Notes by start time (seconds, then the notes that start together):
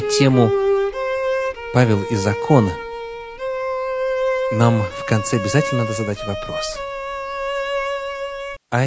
0.00 G#4
0.31 G4
0.92 C5
1.54 A#4
3.38 C5
4.90 C#5
6.16 D#5
6.75 C#5